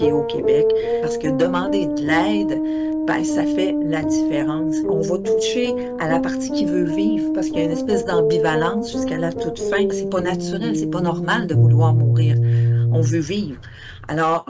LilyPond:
\new Staff \with { instrumentName = "tuba" } { \time 4/4 \tempo 4 = 146 ais4 a4 ais4 c'4 | d'4 dis'2. | d'4.~ d'16 dis'2 g16~ | g8. a4 b4 c'4 d'16~ |
d'8. dis'4. d'8 c'8 ais8 a16~ | a8. ais4 c'4 ais8 gis8 g16~ | g8. f4 dis4 f4~ f16 | ais,1 | }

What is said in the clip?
et au Québec, parce que demander de l'aide ben, ça fait la différence. On va toucher à la partie qui veut vivre parce qu'il y a une espèce d'ambivalence jusqu'à la toute fin. C'est pas naturel, c'est pas normal de vouloir mourir. On veut vivre. Alors,